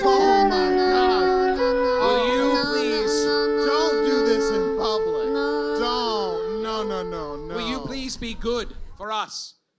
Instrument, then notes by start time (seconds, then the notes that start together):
flute
0.00 G4
0.48 F#4
1.57 B4
2.64 A4